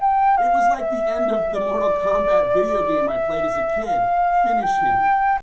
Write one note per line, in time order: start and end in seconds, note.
0.00 0.37 G5
0.37 0.75 F5
0.77 1.54 E5
1.54 3.07 D5
3.07 3.84 E5
3.85 4.62 F5
4.62 5.38 G5